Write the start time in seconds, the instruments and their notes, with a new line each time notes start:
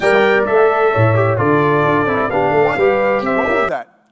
0.00 tuba G3, trombone A#4, horn D5, trumpet G5
0.46 tuba A3, trombone A4, trumpet E5
0.92 tuba A2, horn C#5
1.14 trombone G4
1.37 tuba D3, trombone F4, horn A4, trumpet D5
1.85 tuba D4
2.05 tuba C4, trombone E4
2.29 tuba B3, trombone D4, horn G4, trumpet F5
2.50 tuba A3, horn A4
2.77 tuba G3, trombone G4, horn B4
3.21 tuba C4, horn C5, trumpet E5
3.45 tuba C#4, horn A#4